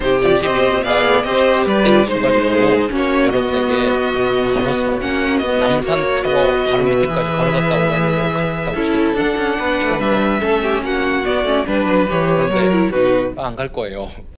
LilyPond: <<
  \new Staff \with { instrumentName = "violin" } { \time 4/4 \tempo 4 = 144 c''8 d''8 dis''4 f''4 dis''4 | d''4 c''2 cis''4 | dis''1 | fis''4 dis''4 cis''4 dis''4~ |
dis''8 e''2.~ e''8~ | e''2 fis''2 | e''2 fis''4 d''4 | b'4 cis''2 b'4 | }
  \new Staff \with { instrumentName = "violin" } { \time 4/4 g'4 c''4 d''4 c''4 | b'4 c''4 gis'4 fis'4~ | fis'1~ | fis'2. b'4~ |
b'1~ | b'4 a'2 b'4~ | b'4 a'8 g'8 fis'2 | b'2 ais'4 fis'4 | }
  \new Staff \with { instrumentName = "viola" } { \time 4/4 dis'8 f'8 g'4 gis'4 g'4~ | g'8 f'8 dis'2 cis'4 | b1 | cis'4 b4 fis'2~ |
fis'4 gis'2.~ | gis'4 e'4 d'2~ | d'4 cis'2 b8 cis'8 | d'4 g'4 fis'8 e'8 dis'4 | }
  \new Staff \with { instrumentName = "cello" } { \time 4/4 c4 c'4 b4 c'4 | g4 gis2 ais4 | b2 b,4 b4 | ais4 b4 ais4 b4 |
b,4 e2.~ | e4 cis'4 d'8 cis'8 b8 a8 | g4 a4 ais4 b8 a8 | g8 fis8 e4 fis4 b,4 | }
>>